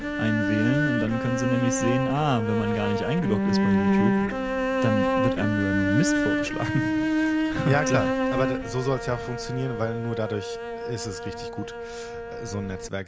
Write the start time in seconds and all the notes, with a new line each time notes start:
0.00 D4
1.09 C4
2.15 A#3
3.22 G3
4.30 C4
5.40 D4
6.47 D#4
7.54 C4
8.61 A#3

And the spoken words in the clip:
einwählen und dann können sie nämlich sehen, ah, wenn man gar nicht eingeloggt ist bei YouTube, dann wird einem nur, nur Mist vorgeschlagen. Ja, klar. Aber so soll es ja funktionieren, weil nur dadurch ist es richtig gut, äh, so ein Netzwerk.